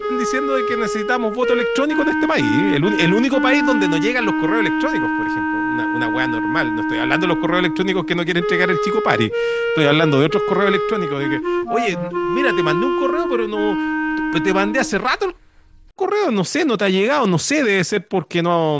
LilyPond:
\new Staff \with { instrumentName = "clarinet" } { \time 4/4 \tempo 4 = 129 gis'2. ais'4 | dis'4 d'4 dis'4 d'4~ | d'4 dis'2.~ | dis'1~ |
dis'2 gis'2 | ais'2 gis'2 | dis'8 f'8 ais8 f8 f'2~ | f'4 dis'2. | }